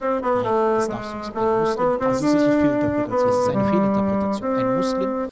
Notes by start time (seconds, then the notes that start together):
0.00 C4
0.21 B3
0.43 A3
0.87 G#3
1.34 A3
1.76 B3
1.99 C4
2.20 D4
3.09 B3
3.53 G3
4.40 C4